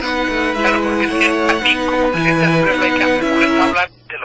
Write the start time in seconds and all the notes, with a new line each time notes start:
0.00 B3 D#4 B4 F#5
0.29 A3
0.54 G#3 E4 E5
0.82 F#5
1.08 A3 C#5
1.61 B3 D#4 B4
2.12 E3 E4 G#5
2.67 B3 D#4 F#5
3.19 C#4 E4 E5
3.47 A#4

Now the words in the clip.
Claro, claro, porque es que a mí, como presidente de Asturias Laica, me molesta hablar del